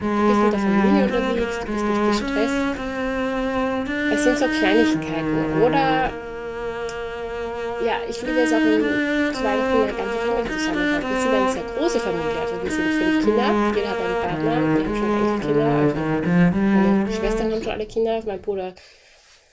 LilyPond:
\new Staff \with { instrumentName = "cello" } { \time 4/4 \tempo 4 = 109 gis4 g4 c'8 ais8 gis4 | cis'4 c'2 d'4 | dis'4 dis2 ais4~ | ais2. dis'4 |
d'4 c'4 ais4 dis'8 d'8 | c'4 ais2 dis'4 | gis4 ais4 dis4 gis4 | d4 dis8 f8 g4 a4 | }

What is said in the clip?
Du bist mit der Familie unterwegs, du bist nicht gestresst. Es sind so Kleinigkeiten. Oder ja, ich liebe es auch, wenn zu Weihnachten meine ganze Family zusammenkommt. Wir sind eine sehr große Familie, also wir sind fünf Kinder, jeder hat einen Partner, wir haben schon Enkelkinder, also meine Schwestern haben schon alle Kinder, mein Bruder